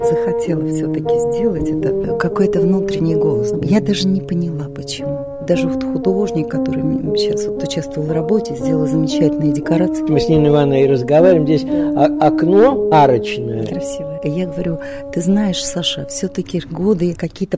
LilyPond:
\new Staff \with { instrumentName = "tuba" } { \time 4/4 \tempo 4 = 117 ais4 dis4 ais4 dis8 g8 | ais8 gis8 g4 gis4 cis4~ | cis4.~ cis16 cis'4 c'4 ais16~ | ais8. c'4 gis4 cis'4 ais16~ |
ais8. c'4 d'4 dis'4 ais16~ | ais4.~ ais16 c'4 d'4 dis'16~ | dis'8. gis2 cis'4~ cis'16~ | cis'1 | }